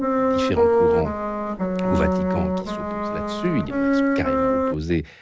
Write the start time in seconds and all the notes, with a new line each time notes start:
0.00 C4
0.55 A#3
1.03 G#3
1.58 F#3
2.65 G#3
3.68 C#4
4.22 C4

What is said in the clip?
différents courants au Vatican qui s'opposent là-dessus. Il y en a qui sont carrément opposés